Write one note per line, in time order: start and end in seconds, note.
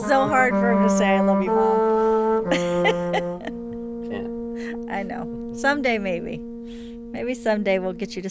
0.00 0.48 G#3
0.48 1.45 G3
1.45 2.41 A3
2.44 3.38 F3
3.38 8.22 A#3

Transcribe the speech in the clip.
so hard for him to say, I love you, mom. can't I know. Someday, maybe. Maybe someday we'll get you to